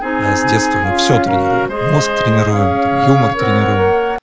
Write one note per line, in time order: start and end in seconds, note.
0.00 0.85 C4
0.00 0.84 D#4
0.00 1.25 G#4
0.00 0.83 G#5
0.83 1.68 C#4
0.83 1.28 F4
0.83 1.66 F5
1.27 1.70 F#4
1.27 1.68 A#4
1.68 2.51 G#3
1.68 3.34 G#4
1.68 2.52 C5
1.68 2.51 D#5
2.51 3.34 C#4
2.51 4.18 C#5
2.51 3.35 F5
3.34 3.77 C4
3.34 4.17 A#4
3.40 4.18 F#5
3.77 4.18 A#3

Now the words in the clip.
Да, с детства мы все тренируем. Мозг тренируем, там, юмор тренируем,